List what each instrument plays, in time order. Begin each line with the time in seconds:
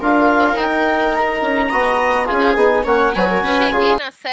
0.00 bassoon D4, trombone F4, viola A#4, clarinet F5
0.54 bassoon D#4, trombone D#4, clarinet G5
1.15 clarinet A#5
1.41 bassoon C#4
1.69 bassoon B3, trombone F#4, viola D#5
2.25 bassoon C#4, trombone F4, viola G#4, clarinet G#5
2.55 bassoon B3, trombone D#4
2.83 bassoon A#3, trombone C#4, viola C#5, clarinet F#5
3.14 bassoon F#3, trombone F#4, viola B4, clarinet G#5
3.29 viola A#4
3.42 bassoon C#4, viola B4
3.71 bassoon C#3, trombone F4, viola G#4